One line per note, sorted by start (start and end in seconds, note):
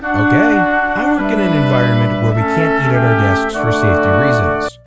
0.00 2.35 D4
0.00 1.18 D4
0.00 1.17 F#4
0.00 1.19 F#5
1.17 2.35 G3
1.17 2.34 B4
1.17 3.54 E5
2.35 3.54 A3
2.35 3.50 C#4
2.35 2.93 A4
2.93 3.51 G4
3.50 4.69 D3
3.50 4.68 A3
3.50 4.69 F#4
3.50 4.69 D5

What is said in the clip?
Okay. I work in an environment where we can't eat at our desks for safety reasons,